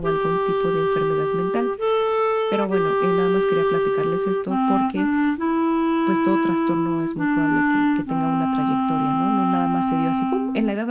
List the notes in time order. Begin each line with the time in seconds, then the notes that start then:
0.02 G4
1.78 A4
2.68 G4
4.47 C4
4.93 D4
5.37 E4
7.16 D4
8.04 C4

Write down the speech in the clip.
o algún tipo de enfermedad mental. Pero bueno, eh, nada más quería platicarles esto porque pues todo trastorno es muy probable que, que, tenga una trayectoria, ¿no? No nada más se dio así, ¡pum! En la edad